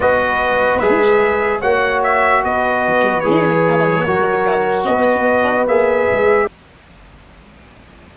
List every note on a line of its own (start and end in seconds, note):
0.00 0.80 B3
0.00 0.80 F#4
0.00 1.59 B4
0.00 0.79 D#5
0.79 1.62 G#3
0.79 1.62 G#4
0.79 1.60 E5
1.59 2.43 A#3
1.59 3.23 F#4
1.59 2.41 C#5
1.59 2.01 F#5
2.03 2.43 E5
2.44 3.24 B3
2.44 4.04 B4
2.44 3.19 D#5
3.19 4.05 E3
3.19 4.04 G#4
3.19 4.82 C#5
4.04 4.87 F#3
4.04 5.68 F#4
4.04 4.85 A#4
4.85 5.67 B3
4.85 6.47 B4
4.85 5.66 D#5
5.67 6.08 A#3
5.67 6.47 G#4
5.67 6.47 E5
6.12 6.47 G#3